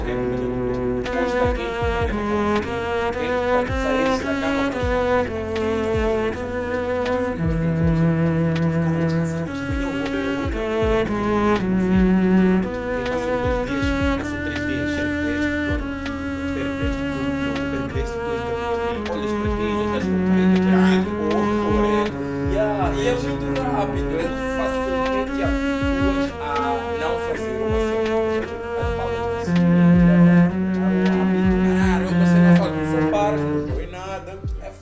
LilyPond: \new Staff \with { instrumentName = "cello" } { \time 4/4 \tempo 4 = 57 b,4 b8 ais8 gis8 ais8 b8 c'8 | cis'8 b8 a4 b4 e4~ | e4 cis'4 a8 gis8 fis4 | b4 cis'8 d'4. cis'4~ |
cis'4 ais4 gis4 fis4 | gis4 cis2 c'4 | cis'4 ais4 a4 ais4 | f4 fis4. f8 dis8 d8 | }